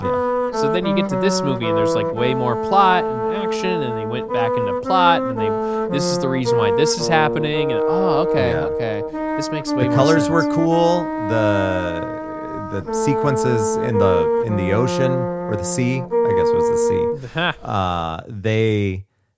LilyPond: \new Staff \with { instrumentName = "bassoon" } { \time 4/4 \tempo 4 = 112 b4 a8 g8 fis4 e4 | a1 | b4 c'4 a4 f4 | ais4 ais,4 dis2~ |
dis4 dis'4 d'2 | dis'1 | a2 ais4 f4~ | f2 ais2 | }